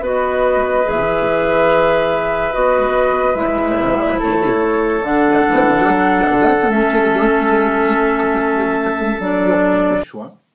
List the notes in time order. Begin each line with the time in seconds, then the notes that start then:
0.00 B3 F#4 B4 D#5
0.84 E3 G#4 E5
2.53 B3 F#4 D#5
3.34 G#3 E4 E5
4.18 A3 A4 C#5
5.01 D3 D4 F#5
5.48 E3
5.86 F#3
6.30 D3
6.69 A3 C#4 E5
9.19 F#3 D4 D5